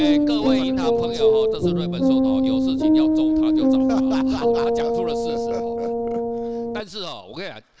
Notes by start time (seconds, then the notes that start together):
0.00 D4
0.43 C4
0.83 A#3
1.18 A3
1.61 F3
1.98 C4
2.80 D#4
3.60 C4
4.41 A#3